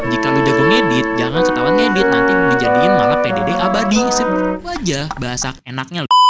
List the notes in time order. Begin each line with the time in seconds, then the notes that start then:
0.00 A3 E4 A4 C#5
1.31 B3 D#4 F#4 B4
1.63 D4
1.93 A#3 C#4 C#5
2.59 B3 D5
3.27 F#3 A#3 C#5
3.59 E4
3.89 G#3 B3 D#4 B4
4.25 F#3 D#4